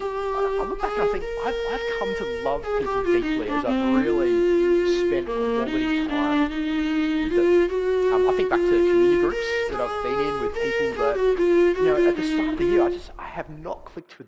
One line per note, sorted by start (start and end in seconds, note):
0.00 0.79 G4
0.79 1.20 G#4
1.21 2.63 A#4
2.63 2.83 G#4
2.85 3.05 G4
3.05 3.21 F4
3.21 3.42 D#4
3.48 3.65 D4
3.65 4.04 C4
4.04 5.25 F4
5.26 5.66 A#3
5.66 6.07 D#4
6.09 6.50 D4
6.50 7.30 D#4
7.30 7.69 F4
7.69 8.50 F#4
8.50 9.31 F4
9.31 9.71 A#4
9.72 10.53 G#4
10.55 10.95 A#4
10.96 11.15 G#4
11.15 11.35 F#4
11.37 11.75 F4
11.75 11.95 F#4
11.95 12.15 F4
12.15 12.55 D#4
12.58 12.98 F4